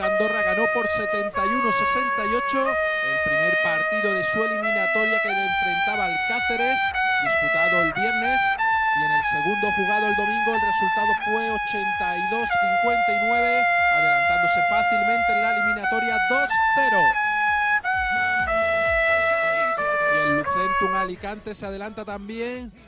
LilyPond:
\new Staff \with { instrumentName = "trumpet" } { \time 4/4 \tempo 4 = 91 dis''2 cis''2 | dis''2. e''4 | g''4 fis''4 g''8 fis''8 e''4 | fis''8 g''8 a''4 gis''2 |
a''4 gis''2 f''4~ | f''1 | fis''4 a''4 gis''4 fis''4 | e''2 d''4 cis''4 | }